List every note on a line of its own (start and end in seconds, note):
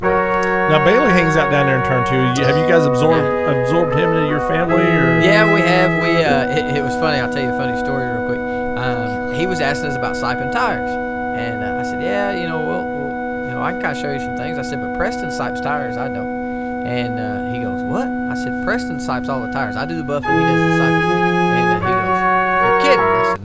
0.00 2.34 F#3
0.00 3.11 F#4
0.00 2.34 A#4
0.00 2.35 C#5
2.34 4.66 B3
2.34 22.59 B4
2.34 4.68 D#5
3.11 3.88 G#4
3.89 4.28 A4
4.29 4.68 F#4
4.66 6.22 E3
4.66 6.22 G#4
4.66 6.24 E5
6.22 20.27 B3
6.22 20.25 D#4
6.22 20.22 F#5
20.22 21.02 E3
20.22 21.81 G#4
20.22 21.77 G#5
21.02 21.80 F3
21.81 23.36 F#3
21.81 22.98 F#4
21.81 23.36 C#5
22.59 23.36 A#4
22.98 23.36 E4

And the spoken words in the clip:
about. Now Bailey hangs out down there in turn two. Have you guys absorbed absorbed him into your family or? Yeah, we have. We uh, it, it was funny. I'll tell you a funny story real quick. Um, he was asking us about siping tires, and uh, I said, "Yeah, you know, we'll, we'll you know, I can kind of show you some things." I said, "But Preston sipes tires, I don't." And uh, he goes, "What?" I said, "Preston sipes all the tires. I do the buffing, he does the siping." And uh, he goes, "You're kidding?" I said,